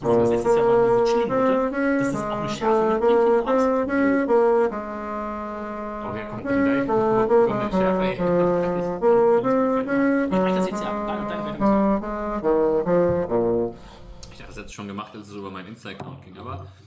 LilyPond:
\new Staff \with { instrumentName = "bassoon" } { \time 4/4 \tempo 4 = 140 ais,4 ais2 c'4 | cis'4 gis4 a4 ais4 | c'4 cis'4 ais4 gis4~ | gis2. cis'4 |
a4 ais8 gis8 fis4 f4~ | f4 ais4 c'4 cis'4 | fis4 gis2 g4 | gis4 dis4 f4 ais,4 | }